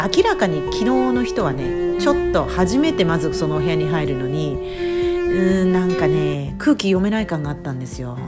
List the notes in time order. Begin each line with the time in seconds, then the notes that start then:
0.00 F#4
1.59 F4
2.40 F#4
4.76 F4
5.56 F#4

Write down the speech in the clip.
明らかに昨日の人はねちょっと初めてまずそのお部屋に入るのにうんなんかね空気読めない感があったんですよ。